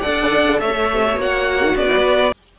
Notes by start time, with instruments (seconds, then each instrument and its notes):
0.00 cello D4, viola A4, violin D5 F#5
0.60 cello A3, violin C#5 E5
1.16 cello A#3, viola F#4, violin F#5
1.75 cello B3, violin B4 D5